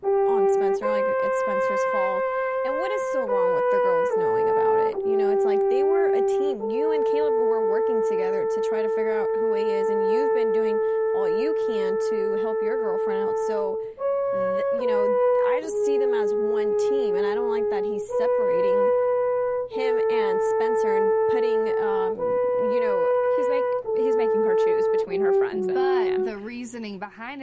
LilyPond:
\new Staff \with { instrumentName = "horn" } { \time 4/4 \tempo 4 = 73 g'4 c''2. | b'4 a'4 g'2 | a'1~ | a'1~ |
a'4 cis''4 b'4 gis'4~ | gis'2 b'2 | a'2. b'4~ | b'4 a'4. g'8 fis'4 | }